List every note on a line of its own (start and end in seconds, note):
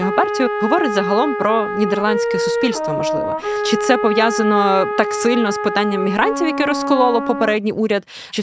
0.00 2.06 G#4
2.06 2.74 A#4
2.74 3.42 D#4
3.42 6.18 G#4
6.21 7.57 C#4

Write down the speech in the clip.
його партію, говорить загалом про нідерландське суспільство. Можливо, чи це пов'язано так сильно з питанням мігрантів, яке розкололо по попередній уряд, чи